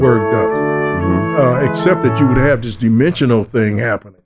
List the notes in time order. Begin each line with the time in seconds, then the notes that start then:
0.00 A3 E4 C#5
0.50 D3 F#4 D5
0.98 E3 E4 C#5
1.52 G#3 B4
1.78 A4
2.02 A2 C#4